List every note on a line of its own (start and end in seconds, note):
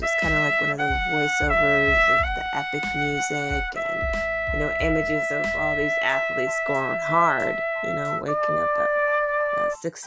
0.01 0.76 E5
0.78 1.49 F#5
1.49 2.23 E5
2.23 3.73 F#5
3.75 8.25 E5
8.27 9.75 D5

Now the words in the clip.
It's kind of like one of those voiceovers with the epic music and you know images of all these athletes going hard. You know, waking up at uh, 6